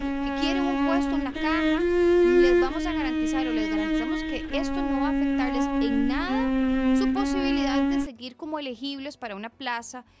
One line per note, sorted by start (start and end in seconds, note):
0.00 1.32 C#4
1.35 1.78 D#4
1.78 2.67 F4
2.69 4.48 D#4
4.49 6.26 C#4
6.26 7.15 C4
7.15 8.05 C#4